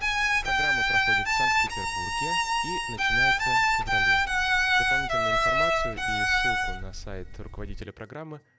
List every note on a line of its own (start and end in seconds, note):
0.00 0.43 G#5
0.44 1.25 G5
1.25 1.68 A5
1.69 2.97 A#5
2.97 3.39 G5
3.39 3.82 A5
3.86 4.26 G5
4.26 5.09 F#5
5.09 5.94 E5
5.97 6.82 F#5